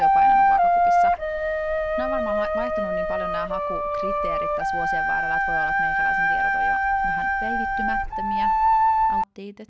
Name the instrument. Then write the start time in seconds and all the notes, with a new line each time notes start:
flute
0.00 G5
0.58 F5
1.17 D#5
3.49 D5
4.59 G5
8.09 A5